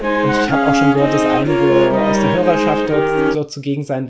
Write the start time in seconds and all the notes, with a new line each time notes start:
0.00 G#3 D#4 C5 G#5
0.26 F#5
0.47 C#4 G#4 F5
0.95 C4 D#4 D#5
1.45 A#3 F4 A#4 C#5
1.68 G#3
1.90 G3 D#4 D#5
2.16 C#5
2.36 G#3 G#4 C5
2.88 D#3 G4 A#4
3.14 C#4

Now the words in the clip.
und ich habe auch schon gehört, dass einige aus der Hörerschaft dort, dort zugegen sein